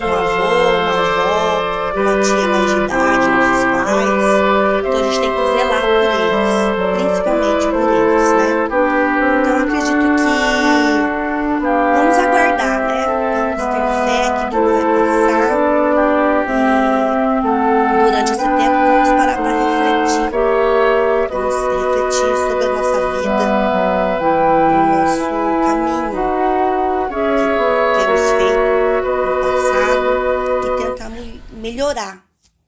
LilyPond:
<<
  \new Staff \with { instrumentName = "flute" } { \time 4/4 \tempo 4 = 62 f''4 d''2 c''4 | d''4 e''2 d''4 | c''4 b'4 a'2 | f''4 e''2 c''4 |
d''4 e''4 fis''4 g''4 | fis''4 e''4 dis''2 | e''4 g''4 gis''4 fis''4 | e''2 dis''2 | }
  \new Staff \with { instrumentName = "oboe" } { \time 4/4 c''2 b'4 g'4 | b'4 c''2~ c''8 b'8 | a'4 g'4 fis'2 | g'4. a'8 b'4 a'4~ |
a'8 g'4. a'4 b'4 | c''4 cis''4 b'2~ | b'1 | cis''2 b'2 | }
  \new Staff \with { instrumentName = "clarinet" } { \time 4/4 a'2 g'8 f'8 e'4 | g'2 a'4. e'8~ | e'4 d'2.~ | d'4 c'4 b4 e'4 |
d'4 c'2 d'4 | dis'4 g'4 fis'2 | b4 e'2 fis'4 | gis'4 fis'2. | }
  \new Staff \with { instrumentName = "bassoon" } { \time 4/4 f2 g4 c4 | g4 c'8 b8 a8 g8 fis8 gis8 | a4 b8 c'8 d'2 | b4 c'4 gis4 a4 |
b4 c'4 a4 b4 | a4 ais4 b2 | g8 fis8 e4 e'4 dis'4 | cis'8 b8 ais4 b2 | }
>>